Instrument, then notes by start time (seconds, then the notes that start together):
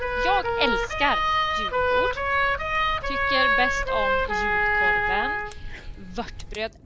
oboe
0.00 B4
0.43 A#4
0.89 D#5
1.71 B4
2.15 C#5
2.58 D#5
3.02 C#5
3.86 C5
4.28 G#4